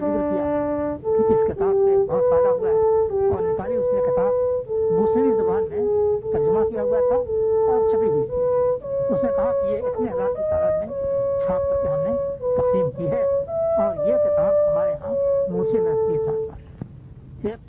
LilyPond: \new Staff \with { instrumentName = "horn" } { \time 4/4 \tempo 4 = 116 d'2 a'4 g'4 | b'4 a'4 g'8 a'8 b'4~ | b'4 a'2 gis'4 | a'4 b'4 a'2 |
b'4 cis''2 b'16 a'16 b'8 | dis''4 cis''2. | b'4 cis''4 e''4 d''4~ | d''4 cis''4 a'2 | }